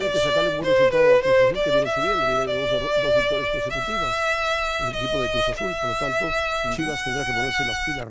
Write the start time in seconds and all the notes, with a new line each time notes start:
0.00 D5
0.63 C5
0.91 B4
1.21 C5
1.54 D5
1.85 E5
2.46 D5
3.70 E5
4.93 D#5
5.57 E5
6.78 F#5